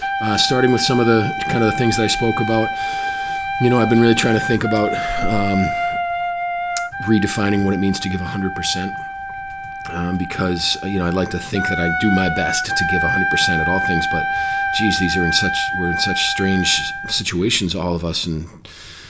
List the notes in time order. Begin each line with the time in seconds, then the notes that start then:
0.00 G5
4.63 F5
6.91 G5
11.54 F#5
12.67 G5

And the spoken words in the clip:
Uh, starting with some of the kind of the things that I spoke about. You know, I've been really trying to think about um, redefining what it means to give 100 percent um, because you know I'd like to think that I do my best to give 100% at all things, but geez, these are in such we're in such strange situations, all of us, and